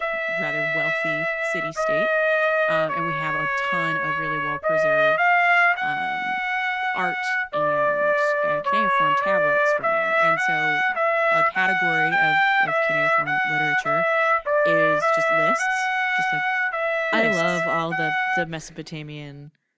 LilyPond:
\new Staff \with { instrumentName = "trumpet" } { \time 4/4 \tempo 4 = 104 e''2. dis''4~ | dis''4 cis''2. | dis''4 f''4 fis''2~ | fis''4 d''2 cis''4 |
d''4 e''4 fis''4 e''4 | fis''4 g''4 e''4 fis''4 | e''4 d''4 e''4 fis''4~ | fis''4 e''2 fis''4 | }